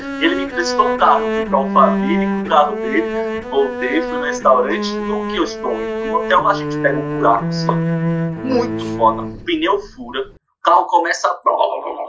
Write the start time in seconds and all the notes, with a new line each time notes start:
0.00 C#4
0.50 B3
0.99 A3
1.46 G3
2.48 A3
3.42 B3
4.42 G#3
5.39 A3
6.39 D3
7.39 E3
8.36 A2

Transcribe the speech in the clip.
Ele me emprestou o carro. Eu fui para Alphaville com o carro dele, voltei, fui no restaurante. No que eu estou indo para o motel, a gente pega um buraco assim, muito foda, pneu fura, o carro começa a.